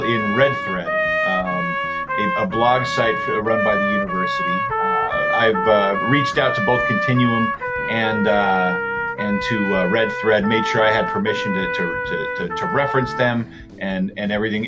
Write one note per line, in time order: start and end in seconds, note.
0.00 0.82 C#5
0.84 1.45 D#5
1.45 2.07 C#5
2.08 2.49 C5
2.51 3.44 C#5
3.44 4.07 D5
4.07 4.70 C#5
4.70 5.09 A4
5.09 5.51 D5
5.53 5.92 A4
5.92 6.34 C#5
6.35 7.14 D5
7.14 7.55 C#5
7.60 8.02 B4
8.02 9.17 A#4
9.17 10.42 B4
10.42 11.24 A4
11.24 12.49 B4
12.49 13.32 A4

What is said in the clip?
in Red Thread. Um, a, a, blog site run by the university. Uh, I've uh, reached out to both Continuum and uh, and to uh, Red Thread, made sure I had permission to to, to, to, to reference them and and everything.